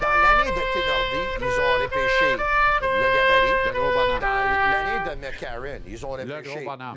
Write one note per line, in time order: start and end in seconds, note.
0.00 0.45 D5
0.45 1.39 C5
1.40 1.87 B4
1.91 2.37 C5
2.37 2.81 D5
2.81 3.73 C5
3.73 4.20 B4
4.20 5.14 G4